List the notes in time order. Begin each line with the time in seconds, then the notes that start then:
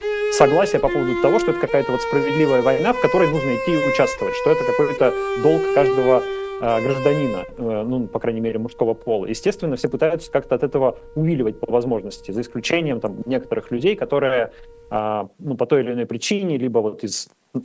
0.01 G#4
0.86 F4
1.66 A#4
2.91 B4
3.34 C5
4.18 B4
4.98 G4
6.69 C5
7.51 A#4